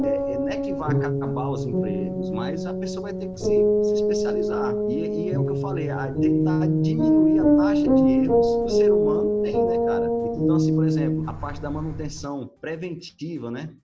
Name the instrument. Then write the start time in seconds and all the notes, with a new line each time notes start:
tuba
0.00 C#4
0.87 C#3
1.71 F#3
3.43 G#3
5.31 C#3
6.14 D#3
6.98 D#4
7.42 D4
7.86 C4
8.28 A#3
8.68 G#3
9.53 A#3
10.36 D#3